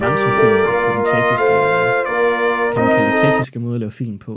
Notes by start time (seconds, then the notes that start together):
0.00 G3 G4 A#4 D5
0.36 A3
0.65 A#3 F4
1.04 D#5
1.37 A3 C5 F5
2.04 A#3 A#4 D5
2.76 C4 D#4 D#5
3.10 A4